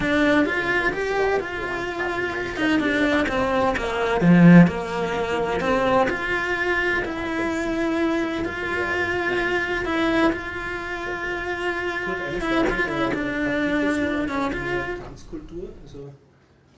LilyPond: \new Staff \with { instrumentName = "cello" } { \time 4/4 \tempo 4 = 128 d'4 f'4 g'4 f'4~ | f'4. dis'8 d'4 c'4 | ais4 f4 ais2 | c'4 f'2 e'4~ |
e'2 f'2~ | f'4 e'4 f'2~ | f'2~ f'8 e'8 f'8 e'8 | d'2~ d'8 cis'8 f'4 | }